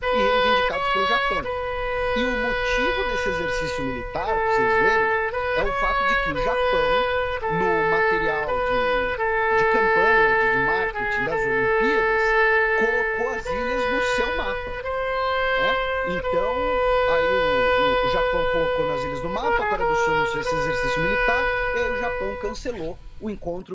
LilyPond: \new Staff \with { instrumentName = "oboe" } { \time 4/4 \tempo 4 = 85 b'4 cis''4 b'2~ | b'2 a'4. b'8 | cis''4 b'4. a'4. | b'4 a'2~ a'8 gis'8 |
a'2. b'4~ | b'4 c''2 b'4~ | b'2.~ b'8 ais'16 gis'16 | ais'4 b'2. | }